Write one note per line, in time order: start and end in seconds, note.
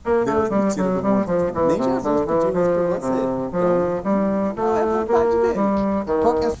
0.05 0.26 A#3
0.26 0.49 A3
0.49 0.74 G3
0.77 1.02 F#3
1.02 1.26 G3
1.26 1.51 F3
1.54 1.77 E3
1.77 2.02 C3
2.03 2.26 D3
2.26 2.51 E3
2.53 3.00 F3
3.00 3.50 C3
3.52 4.02 F3
4.03 4.54 G3
4.56 5.06 A3
5.07 5.54 A#3
5.54 6.05 G3
6.05 6.55 D#3